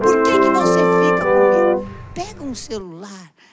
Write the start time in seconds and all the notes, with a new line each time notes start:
0.00 A3 C4 E4 C5
0.31 G3
0.59 F3 A4 D5
1.20 G3 B3 G4
1.52 F4